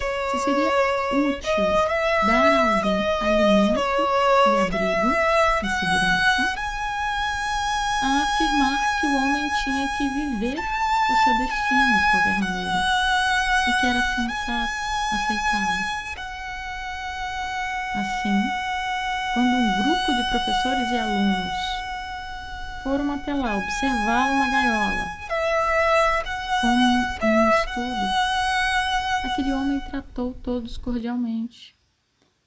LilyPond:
\new Staff \with { instrumentName = "violin" } { \time 4/4 \tempo 4 = 64 cis''4. dis''8 e''4 dis''4 | cis''4 e''4 fis''4 gis''4~ | gis''2.~ gis''16 a''8.~ | a''16 gis''4 fis''2 gis''8.~ |
gis''4~ gis''16 fis''2~ fis''8.~ | fis''1~ | fis''4 gis''2 e''4 | fis''4 e''8 fis''2~ fis''8 | }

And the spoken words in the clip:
se seria útil dar a alguém alimento e abrigo e segurança a afirmar que o homem tinha que viver o seu destino de qualquer maneira e que era sensato aceitá-lo. Assim, quando um grupo de professores e alunos foram até lá observá-lo na gaiola, como em um estudo, aquele homem tratou todos cordialmente.